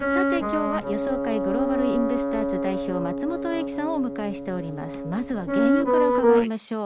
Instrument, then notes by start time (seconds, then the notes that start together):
bassoon
0.00 C#4
0.40 G#3
0.81 C#3
5.46 C#4
5.84 B3
6.21 A#3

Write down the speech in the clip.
さて今日は予想会グローバルインベスターズ代表松本英樹さんをお迎えしております。まずは原油から伺いましょう。